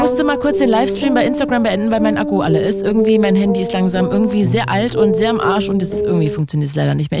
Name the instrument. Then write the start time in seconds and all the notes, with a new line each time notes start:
tuba
0.00 B3
0.49 G3
1.00 D4
1.48 C#4
1.97 D4
2.47 G3
2.95 A3
3.44 A#3
3.95 B3
4.42 B2
4.94 A3
5.41 G3
5.90 G#3